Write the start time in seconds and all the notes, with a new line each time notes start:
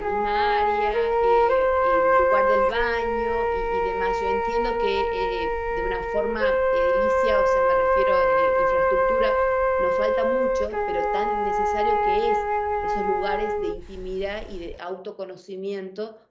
0.00 G#4
0.93 A#4
1.49 C5
2.72 A#4
6.39 C5
10.71 G#4